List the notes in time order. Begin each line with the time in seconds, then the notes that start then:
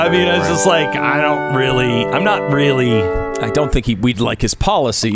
0.00 G3 D4 B4 G5
0.93 D3 F#4 F#5
1.87 G3 B4 E5
2.81 A3 C#4 A4
3.29 G4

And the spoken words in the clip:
I mean, it's Right. just like I don't really. I'm not really. I don't think he we'd like his policies.